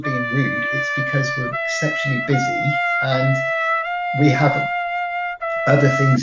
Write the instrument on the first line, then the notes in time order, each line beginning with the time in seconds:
trumpet
0.03 D5
1.51 E5
2.31 F5
3.10 E5
3.83 F5
5.40 E5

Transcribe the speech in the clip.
being rude, it's because we're exceptionally busy and we have other things